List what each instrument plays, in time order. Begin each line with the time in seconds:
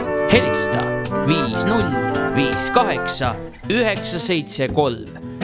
0.00 bassoon D3, clarinet F#4, oboe A4, flute D5
1.08 bassoon G3, oboe D4, clarinet G4, flute A#4
1.26 oboe E4
1.48 bassoon F3, clarinet C4, oboe F4, flute A4
1.89 bassoon E3, flute G4, oboe G4
2.08 bassoon D3, oboe F4
2.30 bassoon E3, oboe G4
2.51 bassoon C3
2.76 bassoon F3, flute A4
2.94 oboe F4